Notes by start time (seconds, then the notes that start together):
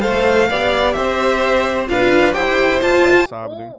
0.00 A3 A4 C5 F5
0.49 B3 G4 D5
0.92 C4 C5 E5
1.87 D4 F4 B4 F5
2.32 E4 G4 C5 G5
2.82 F4 A5